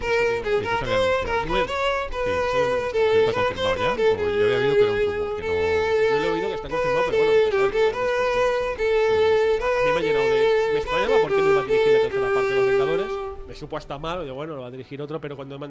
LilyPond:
\new Staff \with { instrumentName = "violin" } { \time 4/4 \tempo 4 = 144 ais'4 gis'8 ais'8 c''4 ais'8 b'8 | cis''4 b'2 a'4 | b'8 c''8 b'8 a'8 gis'2~ | gis'4 a'2. |
b'4 a'4 g'8 a'8 b'4~ | b'4 a'2 b'4 | a'2 b'8 a'8 g'4 | a'4 g'2. | }